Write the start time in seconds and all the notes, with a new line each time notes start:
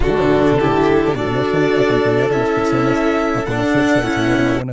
0.00 D3 D4 F#4 A4
0.59 E4 G4
1.14 D4 F#4 A4 D5
2.30 C#4 E4 E5
3.45 D4 F#5
4.03 C#4 E4